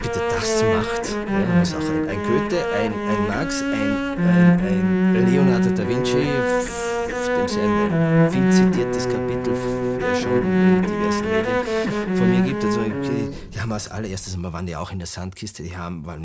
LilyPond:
\new Staff \with { instrumentName = "cello" } { \time 4/4 \tempo 4 = 144 ais4 a4 ais8 gis8 g8 f8 | dis4 gis4 ais4 gis4 | cis'2 f4 fis4~ | fis2 b,4 b4 |
ais4 b4 gis4 e4 | fis4 b,2. | b8 b,8 fis4 gis4 a8 b8 | a8 gis8 fis4 gis4 cis4 | }